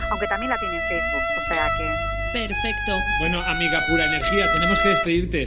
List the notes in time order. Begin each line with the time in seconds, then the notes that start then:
0.00 E5
2.50 G#5
3.39 F#5
4.21 E5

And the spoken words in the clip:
Aunque también la tiene en Facebook, o sea que... Perfecto. Bueno, amiga pura energía, tenemos que despedirte.